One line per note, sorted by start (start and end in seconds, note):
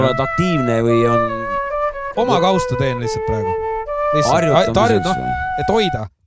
0.00 0.84 E5
0.86 1.27 D5
1.27 1.70 C#5
1.70 1.91 D5
1.92 2.14 C#5
2.15 3.01 B4
3.01 3.86 A4
3.86 4.28 D5
4.28 4.71 E5
4.73 6.00 F#5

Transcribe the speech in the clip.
oled aktiivne või on. oma kausta teen lihtsalt praegu. harjutamiseks no, või? et hoida.